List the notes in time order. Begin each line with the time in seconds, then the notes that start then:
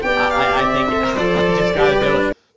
0.00 B3 G4 D5 G5
0.30 F5
0.58 C4 E5
0.89 A4 C5
1.02 A#4
1.15 F3 A4 D5
1.74 G3 G4 B4
2.04 D4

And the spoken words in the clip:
I I think I just got to do it.